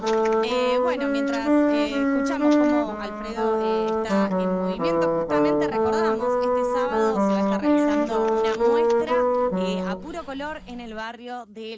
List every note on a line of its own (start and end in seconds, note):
0.00 0.47 A3
0.47 0.94 B3
0.94 1.42 C#4
1.43 1.89 D4
1.89 2.37 C#4
2.38 2.86 D4
2.86 3.33 G#3
3.34 4.06 A3
4.08 4.29 G3
4.29 4.77 F#3
4.77 5.25 E3
5.27 5.70 D3
5.70 6.17 A3
6.18 6.89 B3
6.90 7.13 A3
7.13 7.61 G3
7.61 8.08 D4
8.08 8.56 A3
8.58 9.05 A#3
9.06 9.50 B3
9.50 9.98 F#3